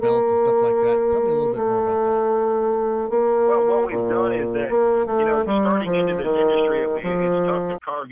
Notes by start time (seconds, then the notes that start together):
0.00 A#3
1.55 A3
3.10 A#3
3.89 A#2
4.69 A#3
5.06 A3
5.45 G3
5.84 F3
6.22 D#3
7.03 F3